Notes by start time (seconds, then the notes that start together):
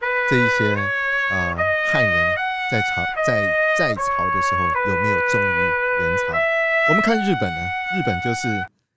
0.01 B4
0.75 C#5
1.57 D#5
2.36 F#5
3.15 D#5
3.97 C#5
4.74 B4
6.32 E5
7.08 F#5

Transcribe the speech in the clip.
这一些呃汉人在朝在在朝的时候有没有忠于元朝。我们看日本呢，日本就是